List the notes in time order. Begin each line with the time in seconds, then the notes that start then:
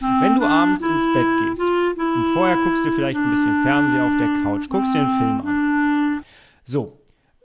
0.01 C4
0.39 D4
0.79 E4
1.56 F4
1.95 E4
3.11 D4
4.68 C4
5.42 D4